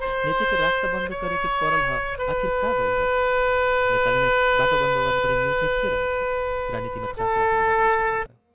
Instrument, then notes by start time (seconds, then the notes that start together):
oboe
0.00 C5
1.10 C#5
2.18 B4
7.17 A4